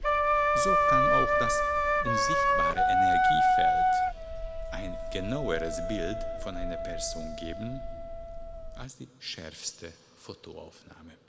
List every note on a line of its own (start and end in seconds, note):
0.03 2.04 D5
2.04 2.72 C#5
2.74 4.09 F#5
4.09 8.85 E5